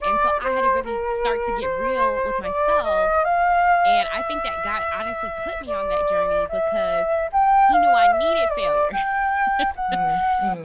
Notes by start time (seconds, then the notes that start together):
0.00 D5
0.43 C5
0.84 A#4
1.61 C5
2.43 D5
2.83 D#5
3.24 F5
4.02 E5
5.66 D5
6.49 E5
7.32 G5
7.73 F5
8.13 E5
8.49 D5
8.92 G5
9.75 F#5